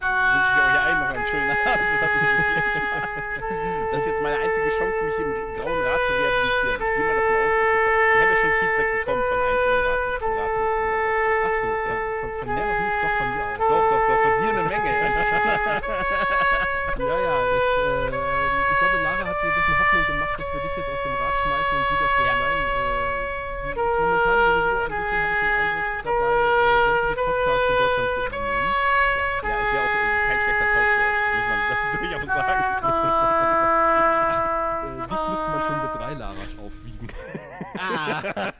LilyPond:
\new Staff \with { instrumentName = "oboe" } { \time 4/4 \tempo 4 = 53 fis'4 gis'2 a'4~ | a'4 b'4 a'2 | b'4 a'2 gis'4 | a'4 gis'4 cis''4 b'4 |
cis''4 d''4 cis''2~ | cis''4 ais'4 gis'4 ais'4 | b'4 cis''4 gis'2~ | gis'8 fis'8 e'2 dis'4 | }